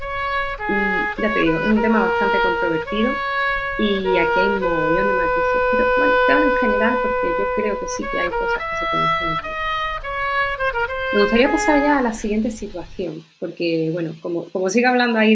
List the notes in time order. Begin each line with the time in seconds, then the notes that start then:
0.00 C#5
0.58 G#4
1.17 C#5
1.45 B4
1.75 A#4
2.85 C#5
4.04 A#4
4.60 B4
8.01 C#5
8.30 A#4
8.58 E5
9.42 D#5
10.03 C#5
10.58 C5
10.73 A#4
10.88 C5
11.43 G#4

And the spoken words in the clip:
Y ya te digo, es un tema bastante controvertido y aquí hay un montón de matices, pero bueno, te hablo en general porque yo creo que sí que hay cosas que se pueden generalizar. Me gustaría pasar ya a la siguiente situación, porque, bueno, como, como sigo hablando ahí